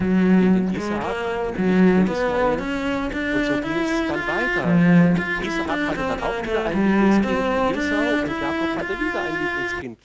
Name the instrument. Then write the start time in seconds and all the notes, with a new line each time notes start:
cello
0.00 F#3
0.77 G#3
1.02 A#3
1.57 F#3
2.07 B3
2.59 C#4
3.12 D4
3.63 E4
4.14 F4
4.64 F3
5.17 F4
5.43 E4
5.68 D4
5.95 C4
6.18 A#3
6.45 A3
6.73 G3
7.23 C4
7.74 D4
8.26 E4
8.80 F4